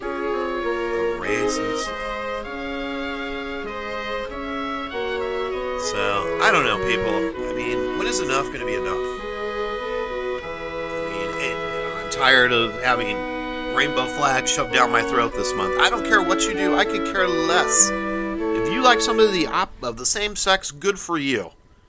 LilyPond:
<<
  \new Staff \with { instrumentName = "oboe" } { \time 4/4 \tempo 4 = 98 cis''2 dis''2 | f''2 dis''4 e''4 | fis''8 e''8 dis''4 cis''2 | b'2 dis''2~ |
dis''4 e''2.~ | e''4 fis''2.~ | fis''4 d''4 e''4 fis''8 e''8 | d''2 cis''2 | }
  \new Staff \with { instrumentName = "viola" } { \time 4/4 gis'4 ais'4 gis'8 ais'8 c''4 | cis''2 c''4 cis''4~ | cis''4. b'4. ais'4 | fis'2 b'2~ |
b'1~ | b'1 | cis''4 b'4. a'4. | b'2 a'2 | }
  \new Staff \with { instrumentName = "viola" } { \time 4/4 f'2 dis'4 gis'4~ | gis'1 | fis'4. gis'16 a'16 gis'4 fis'8 e'8 | dis'2 fis'4 gis'4 |
a'8 fis'8 gis'2.~ | gis'4 dis'2. | cis'4 fis'4 e'4 d'8 e'8 | fis'4 e'2. | }
  \new Staff \with { instrumentName = "bassoon" } { \time 4/4 cis'8 c'8 ais4 c'4 gis4 | cis'2 gis4 cis'4 | ais4 b4 e4 fis4 | b,2 b4 gis4 |
b4 e2.~ | e4 b2. | ais4 b4 cis'4 d'8 cis'8 | b8 a8 g4 a2 | }
>>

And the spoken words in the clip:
a racist law. So, I don't know, people. I mean, when is enough going to be enough? I mean, it, I'm tired of having rainbow flags shoved down my throat this month. I don't care what you do. I could care less. If you like somebody of the, op- of the same sex, good for you.